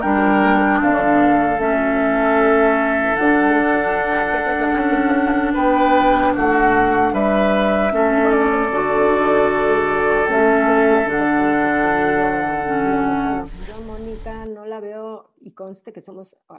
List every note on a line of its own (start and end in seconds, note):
0.00 0.81 G3
0.00 1.58 D4
0.00 0.79 A#4
0.00 0.80 G5
0.81 1.58 D3
0.81 5.53 A4
0.81 1.60 F5
1.58 3.16 A3
1.58 3.16 C#4
1.58 3.15 E5
3.15 4.74 D4
3.15 7.90 D4
3.15 5.52 F#5
4.74 5.53 C#4
5.53 6.35 B3
5.53 6.32 B4
5.53 6.34 G5
6.35 7.13 A3
6.35 7.13 F#4
6.35 7.14 F#5
7.13 7.92 G3
7.13 7.92 B4
7.13 8.31 E5
7.90 8.71 A3
7.90 8.69 C#4
7.90 13.46 A4
8.31 10.28 D5
8.71 10.27 D3
8.71 10.28 F#4
10.27 11.05 A3
10.27 11.05 C#4
10.27 11.09 E5
11.05 13.42 D3
11.05 12.63 D4
11.05 13.47 F#5
12.65 13.44 C#4